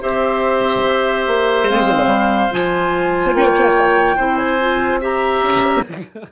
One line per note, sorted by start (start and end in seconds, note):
0.00 1.27 C4
0.00 1.67 G4
0.00 3.35 C5
0.00 1.69 E5
1.27 1.69 A#3
1.67 2.06 G#3
1.67 2.50 C4
1.67 2.52 F5
2.06 2.47 G3
2.50 3.33 F3
2.50 4.17 F4
2.50 3.35 G#5
3.33 4.16 A#3
3.33 4.16 C#5
3.33 4.36 G5
4.16 5.42 C4
4.16 4.59 E4
4.16 4.99 C5
4.36 4.98 G#5
4.60 5.00 F4
5.00 5.82 G4
5.00 5.82 E5
5.00 5.82 A#5
5.42 5.82 C#4